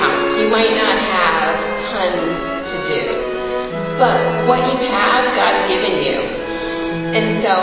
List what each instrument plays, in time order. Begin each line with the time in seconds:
0.00 cello C#4, viola F4, violin G#4 C#5
0.50 cello C4, viola D#4, violin D#5
0.77 violin A#4
1.04 cello G#3, viola G#4, violin C5
2.12 cello C#4, violin C#5 E5
2.62 cello A#3, viola F#4, violin F#5
3.06 violin E5
3.16 cello B3, violin B4 D#5
3.69 cello E3, viola G#4, violin E5
4.76 cello B3, viola D#4, violin F#5
6.37 viola E4, cello E4, violin G#5
6.90 cello E3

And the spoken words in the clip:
house. You might not have tons to do. But what you have, God's given you. And so